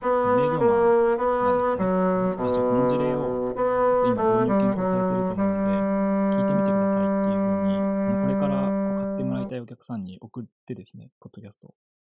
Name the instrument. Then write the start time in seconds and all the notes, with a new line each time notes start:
bassoon
0.01 B3
0.59 A#3
1.17 B3
1.78 F#3
2.36 B2
3.55 B3
4.16 A3
4.47 G3
4.75 F#3
5.36 G3